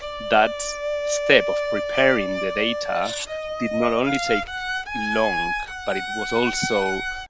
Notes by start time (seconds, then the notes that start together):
0.00 D5
3.27 D#5
4.04 F5
4.47 F#5
4.85 G#5
5.66 F#5